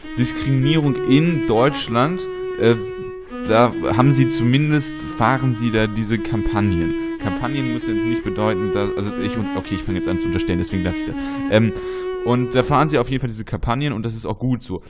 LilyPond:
\new Staff \with { instrumentName = "viola" } { \time 4/4 \tempo 4 = 146 dis'4. e'8 fis'4 e'8. dis'16 | cis'8 fis'2.~ fis'8 | b4 e'2 dis'4~ | dis'2. e'4~ |
e'4. cis'8 dis'4 e'4 | fis'2 b4 cis'8 dis'8 | e'2 dis'4 cis'4 | fis'1 | }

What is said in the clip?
Diskriminierung in Deutschland äh, da haben sie zumindest, fahren sie da diese Kampagnen. Kampagnen muss jetzt nicht bedeuten, dass, also ich, okay, ich fange jetzt an zu unterstellen, deswegen lasse ich das. Ähm, und da fahren sie auf jeden Fall diese Kampagnen und das ist auch gut so.